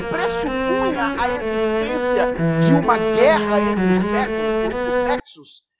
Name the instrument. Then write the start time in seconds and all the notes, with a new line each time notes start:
cello
0.00 A#3
0.46 C4
0.94 C#4
1.19 B3
1.39 A3
1.86 B3
2.38 E3
2.83 A3
3.30 G#3
3.77 F#3
4.01 G#3
4.26 A3
4.71 B3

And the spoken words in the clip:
pressupunha a existência de uma guerra entre os, séculos, os sexos,